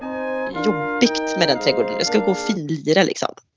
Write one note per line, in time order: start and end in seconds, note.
0.00 0.51 C4
0.00 0.51 D#4
0.00 0.53 C5
0.00 0.51 G#5
0.53 1.06 D4
0.53 1.03 F4
0.53 1.56 A#4
0.53 1.03 F5
1.03 2.04 D#4
1.03 1.57 D#4
1.03 1.54 G5
1.54 2.06 G#3
1.54 2.07 C5
1.54 2.57 F5
2.04 2.57 A#3
2.04 2.55 D4
2.04 2.31 A#4
2.31 2.57 G#4